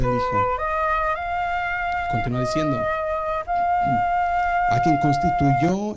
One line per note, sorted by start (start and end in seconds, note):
0.02 0.58 B4
0.58 1.15 D#5
1.15 2.29 F5
2.30 3.44 D#5
3.46 5.72 F5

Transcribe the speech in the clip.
el Hijo. Continúa diciendo, a quien constituyó